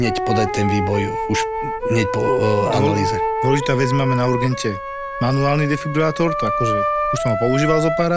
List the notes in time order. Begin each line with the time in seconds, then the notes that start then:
0.02 F#4
0.45 G#4
0.92 A4
1.80 B4
2.69 A4
3.58 B4
4.50 C#5
6.25 D5
7.15 E5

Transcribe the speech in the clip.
hneď podať ten výboj už hneď po uh, analýze. Dôležitá vec máme na urgente manuálny defibrilátor, to akože už som ho používal zo pár